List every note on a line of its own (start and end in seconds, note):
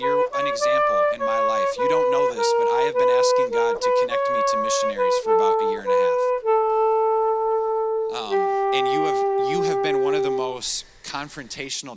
0.00 0.29 B4
0.30 0.58 C#5
0.58 1.17 D5
1.17 1.75 C#5
1.75 2.34 B4
2.35 2.92 A#4
2.92 3.49 B4
3.49 3.78 A#4
3.80 4.07 B4
4.07 4.95 C#5
4.95 5.22 B4
5.22 5.80 A4
5.84 6.42 B4
6.42 8.26 A4
8.26 10.59 G4